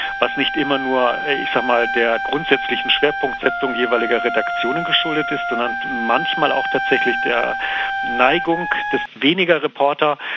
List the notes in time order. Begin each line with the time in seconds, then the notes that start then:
0.00 G5
3.41 F5
5.62 G5
8.50 G#5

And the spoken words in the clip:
was nicht immer nur, äh, ich sag mal, der grundsätzlichen Schwerpunktsetzung jeweiliger Redaktionen geschuldet ist, sondern manchmal auch tatsächlich der Neigung des weniger Reporter